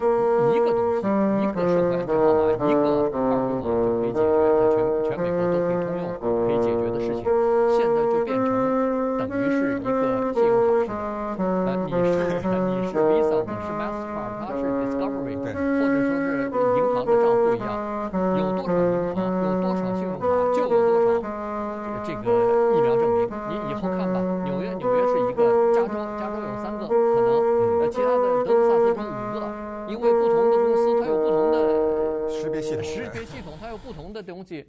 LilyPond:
\new Staff \with { instrumentName = "bassoon" } { \time 4/4 \tempo 4 = 58 ais4 g8 f8 dis8 d8 c8 ais,8 | dis4 f4 ais,4 ais4 | c'4 cis'8 c'8 ais8 gis8 fis8 f8 | fis8 dis8 gis4 cis4 cis'4 |
b8 ais8 gis8 fis8 f8 fis4 b8 | ais8 gis4 ais4 gis8 fis4 | b8 ais8 gis4 ais4 b8 ais8 | gis4 ais4 dis2 | }